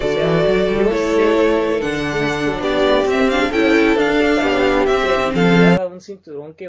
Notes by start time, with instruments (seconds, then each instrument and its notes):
0.00 cello D3, viola F#4, violin A4 D5
0.22 cello E3
0.47 cello F#3
0.68 cello G3
0.90 cello A3, viola E4, violin C#5
1.80 cello D3, viola D4, violin F#5
2.59 cello B3, violin G4 D5
3.05 cello C4, viola C4, violin E5
3.29 viola D4, violin F5
3.50 cello C#4, viola E4, violin A4 G5
3.95 cello D4, viola D4, violin F5
4.42 cello B3, violin G4
4.85 cello C4, viola C4, violin E5
5.34 cello F3, violin A4 F5